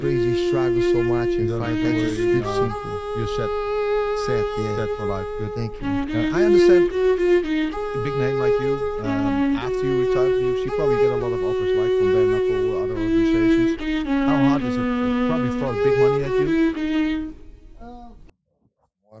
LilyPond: \new Staff \with { instrumentName = "viola" } { \time 4/4 \tempo 4 = 111 f'2. dis'4 | f'8 g'8 gis'2.~ | gis'2~ gis'8. cis'8 dis'8 f'16~ | f'8. fis'8 f'8 dis'8 gis'4.~ gis'16~ |
gis'8. cis'4 fis'2 gis'16~ | gis'8. fis'2.~ fis'16 | e'4. dis'8 cis'4 b4~ | b4 gis'4 fis'8 e'8 dis'4 | }